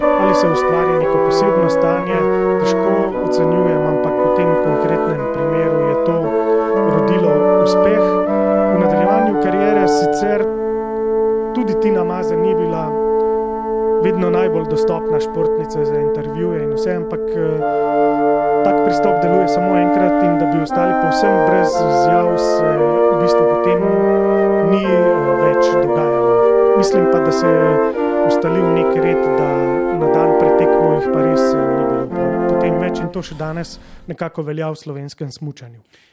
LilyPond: <<
  \new Staff \with { instrumentName = "flute" } { \time 4/4 \tempo 4 = 58 d''4 cis''2 b'4~ | b'2 cis''4 d''4 | e''8 fis''16 g''16 fis''4 e''2~ | e''1~ |
e''4 f''2. | g''4 f''8 dis''8 d''4 dis''4 | c''4 d''4 c''4 ais'4 | a'4 g'2 f'4 | }
  \new Staff \with { instrumentName = "horn" } { \time 4/4 cis''8 b'4. ais'4 fis'4~ | fis'4 b'4 a'2 | b'4 a'2.~ | a'1~ |
a'1 | c''2 ais'2 | c''4 ais'4 e'4 f'8 g'8~ | g'8 f'4. e'4 c'4 | }
  \new Staff \with { instrumentName = "horn" } { \time 4/4 d'8 fis'8 g'8 cis'8 fis'8 e'8 d'4~ | d'4 e'2 d'4~ | d'2 cis'2~ | cis'1~ |
cis'4 d'2. | dis'4 f'2 g'4 | f'4. g'4 a'8 d'8 c'8~ | c'4 d'4 c'8 ais8 a4 | }
  \new Staff \with { instrumentName = "bassoon" } { \time 4/4 b4 e4 fis4 b,4 | b8 a8 gis4 a8 g8 fis4 | g4 d4 a2~ | a1~ |
a4 d2 d'4 | c'8 ais8 a4 ais4 g4 | a4 ais4 c'4 d'8 e'8 | f'4 ais4 c'4 f4 | }
>>